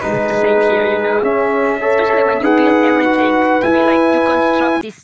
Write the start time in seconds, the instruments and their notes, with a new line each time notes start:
0.00 tuba G#3, trombone D#4, horn G#4, trumpet B4
1.22 tuba C#4, trombone C#4, trumpet E5
1.80 trombone A4, horn C#5
2.40 tuba D#4, trombone G#4, horn B4, trumpet F#5
3.03 trombone F#4
3.61 trombone E4, tuba E4, trumpet G#5